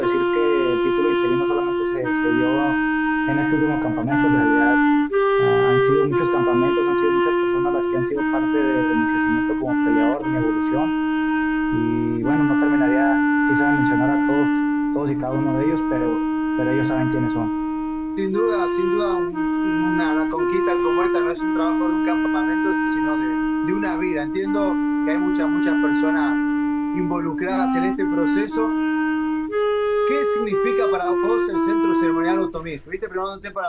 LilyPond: \new Staff \with { instrumentName = "clarinet" } { \time 4/4 \tempo 4 = 59 f'2 dis'2 | d'4 g'4 f'2 | dis'4. d'8 dis'2 | d'2. dis'4~ |
dis'2 f'4 dis'4 | f'4 dis'2. | d'2. c'8 d'8 | dis'4 gis'4 g'8 f'8 e'4 | }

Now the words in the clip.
decir que el título interino solamente se, se dio en este último campamento, en realidad ah, han sido muchos campamentos, han sido muchas personas las que han sido parte de, de mi crecimiento como peleador, de mi evolución. Y bueno, no terminaría quizá de mencionar a todos, todos y cada uno de ellos, pero, pero ellos saben quiénes son. Sin duda, sin duda, un- una, una conquista como esta no es un trabajo de un campamento, sino de, de una vida. Entiendo que hay muchas, muchas personas involucradas en este proceso. ¿Qué significa para vos el centro ceremonial Otomí? Estuviste preparándote para